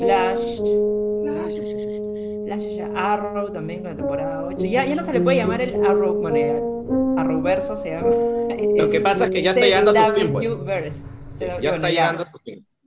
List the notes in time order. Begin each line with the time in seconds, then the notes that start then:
0.00 A#3
0.56 G#3
3.99 C#4
4.57 F#3
5.13 F3
5.44 F#3
5.72 G#3
6.29 A#3
6.89 C4
7.43 C#4
8.01 A#3
8.57 G#3
9.13 F#3
9.73 G#3
10.28 C#3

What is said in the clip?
Flash. Flash, Flash, ya. Arrow también con la temporada 8. Ya, ya no se le puede llamar el Arrow, bueno, ya, Arrowverso se llama. Lo que pasa es que ya está llegando a su fin. Pues. ya está llegando a su fin.